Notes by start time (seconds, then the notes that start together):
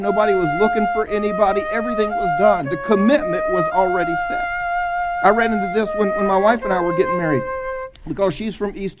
0.00 F5
1.06 D#5
2.09 F5
2.64 C#5
3.18 D#5
3.70 F5
5.82 D#5
6.31 C#5
6.61 C5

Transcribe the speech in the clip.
Nobody was looking for anybody. Everything was done. The commitment was already set. I ran into this when, when my wife and I were getting married because she's from East